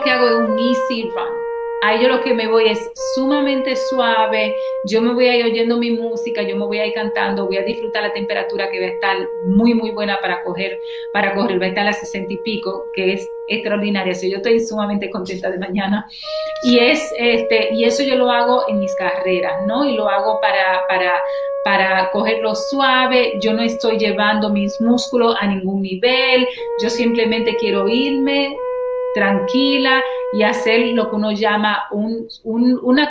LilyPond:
\new Staff \with { instrumentName = "horn" } { \time 4/4 \tempo 4 = 61 d''8 c''8 ais'2 c''4~ | c''4 ais'2.~ | ais'1~ | ais'1~ |
ais'8 dis''4 cis''2~ cis''8~ | cis''1~ | cis''2~ cis''8 b'8 ais'4~ | ais'4 b'2. | }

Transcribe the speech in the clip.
que hago es un easy run. Ahí yo lo que me voy es sumamente suave, yo me voy a ir oyendo mi música, yo me voy a ir cantando, voy a disfrutar la temperatura que va a estar muy, muy buena para coger, para correr, va a estar a 60 y pico, que es extraordinaria. yo estoy sumamente contenta de mañana. Y, es, este, y eso yo lo hago en mis carreras, ¿no? Y lo hago para, para, para cogerlo suave, yo no estoy llevando mis músculos a ningún nivel, yo simplemente quiero irme tranquila y hacer lo que uno llama una